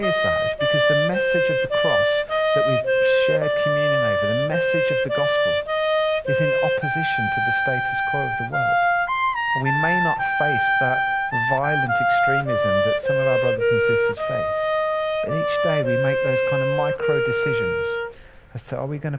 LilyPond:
\new Staff \with { instrumentName = "clarinet" } { \time 4/4 \tempo 4 = 106 dis''4 d''4 c''4 d''4 | dis''4 c''4 d''2 | c''4 d''4 dis''4 c''4 | g''2. f''4 |
c'''8 ais''8 a''4 g''2 | a''8 g''8 f''4 d''4 c''4 | ais'4 dis''2 d''4 | c''2 ais'2 | }